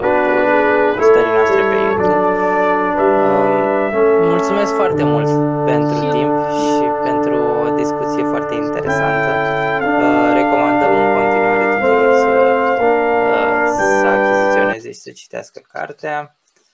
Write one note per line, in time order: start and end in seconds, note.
0.00 0.97 B3
0.00 0.96 D4
0.00 0.49 F#4
0.00 0.99 B4
0.49 0.97 G#4
0.96 1.47 A3
0.96 1.95 E4
0.96 2.94 A4
0.96 1.98 C#5
1.47 1.96 G3
1.97 2.95 F#3
1.97 3.92 D4
1.97 2.96 D5
2.94 3.92 G3
2.94 3.92 B4
2.94 4.93 E5
3.92 4.90 A3
3.92 4.90 C#4
3.92 10.83 A4
4.90 8.84 D3
4.90 8.85 D4
4.90 8.86 F#5
8.85 9.84 C#4
8.85 9.83 E4
8.85 9.80 G5
9.80 10.82 D4
9.80 11.79 D4
9.80 13.74 F5
10.83 11.81 G3
10.83 11.80 A#4
11.79 12.77 A3
11.79 12.77 C4
11.79 12.78 C5
12.77 13.76 A#3
12.77 14.73 D4
12.77 13.76 A#4
13.77 14.73 G3
13.77 14.73 B4
13.77 14.73 G5